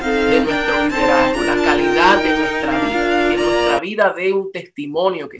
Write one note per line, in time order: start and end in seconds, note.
0.00 0.45 C4
0.00 0.46 D#4
0.00 0.45 A4
0.00 0.44 F5
0.45 0.91 D4
0.45 0.90 D4
0.45 0.90 A#4
0.45 0.89 G5
0.89 1.34 C4
0.89 1.34 D#4
0.89 1.37 C5
0.89 1.33 A5
1.33 1.79 D4
1.33 2.21 F4
1.33 3.36 A#4
1.33 1.55 A#5
1.57 1.77 A5
1.77 2.91 D#4
1.77 2.66 G5
2.21 2.66 D#4
2.71 2.91 D4
2.71 3.36 F5
2.91 3.36 D4
2.91 3.79 F4
3.36 3.79 A#3
3.36 3.79 D5
3.36 3.79 A#5